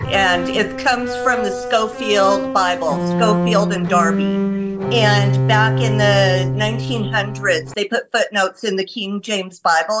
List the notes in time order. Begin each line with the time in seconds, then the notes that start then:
0.03 C4
0.98 B3
1.93 C4
2.89 F3
3.87 G3
4.83 C3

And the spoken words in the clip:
And it comes from the Scofield Bible, Scofield and Darby. And back in the 1900s, they put footnotes in the King James Bible.